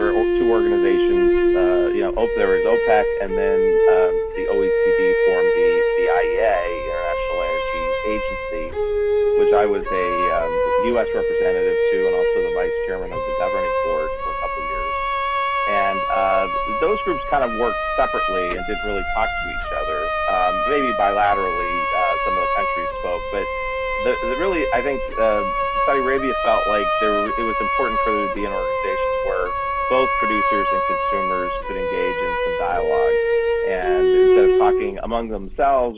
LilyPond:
\new Staff \with { instrumentName = "viola" } { \time 4/4 \tempo 4 = 55 f'2 ais'4 a'4 | ais'2 c''2 | gis'4 cis''8 b'8 ais'2 | c''4 cis''2. |
dis''4 f''4 dis''4. cis''8~ | cis''4 c''2 cis''4 | dis''4 cis''4 c''4 cis''4~ | cis''4 b'4 ais'4 fis'4 | }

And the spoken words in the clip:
were two organizations. Uh, you know, there was OPEC, and then um, the OECD formed the the IEA, International Energy Agency, which I was a um, U.S. representative to, and also the vice chairman of the governing board for a couple years. And uh, those groups kind of worked separately and didn't really talk to each other. Um, maybe bilaterally, uh, some of the countries spoke, but the, the really, I think uh, Saudi Arabia felt like there it was important for there to be an organization where both producers and consumers could engage in some dialogue. And instead of talking among themselves